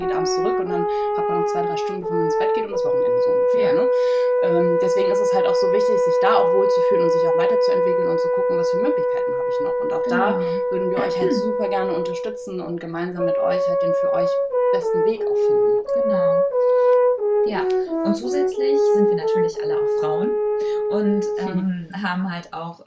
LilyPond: \new Staff \with { instrumentName = "horn" } { \time 4/4 \tempo 4 = 89 fis'4 gis'2 a'4 | b'1~ | b'1~ | b'1~ |
b'2.~ b'8 cis''8~ | cis''4. b'8 a'8 gis'4 cis''8~ | cis''8 b'4 gis'8 fis'8 e'8 fis'8 gis'8~ | gis'8 a'8 gis'2. | }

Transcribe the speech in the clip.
geht abends zurück und dann hat man noch zwei, drei Stunden, bevor man ins Bett geht und das Wochenende so ungefähr. Ja. Ne? Ähm, deswegen ist es halt auch so wichtig, sich da auch wohlzufühlen und sich auch weiterzuentwickeln und zu gucken, was für Möglichkeiten habe ich noch. Und auch genau. da würden wir euch halt super gerne unterstützen und gemeinsam mit euch halt den für euch besten Weg auch finden. Genau. Ja, und zusätzlich sind wir natürlich alle auch Frauen und ähm, hm. haben halt auch